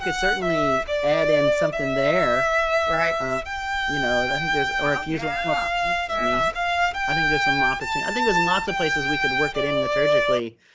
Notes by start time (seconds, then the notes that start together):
0.00 F#5
0.42 E5
0.87 D5
1.72 E5
3.44 G5
5.22 F5
6.09 E5
6.55 F5
6.94 G5
7.80 A5
8.67 G5
9.54 D5